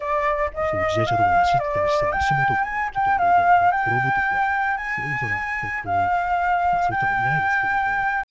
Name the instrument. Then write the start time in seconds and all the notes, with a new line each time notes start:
flute
0.00 D5
0.53 D#5
1.06 F5
1.59 D5
2.12 G5
2.63 G#5
2.95 G5
3.18 F5
3.71 G5
4.77 G#5
5.85 F5
6.91 G5